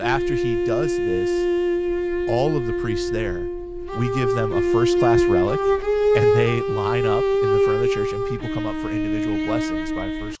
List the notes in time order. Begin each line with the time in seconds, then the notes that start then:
0.01 F4
3.87 G4
4.52 F4
5.48 G4
5.81 G#4
6.46 G4
8.40 D#4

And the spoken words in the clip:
after he does this, all of the priests there, we give them a first class relic and they line up in the front of the church and people come up for individual blessings by a first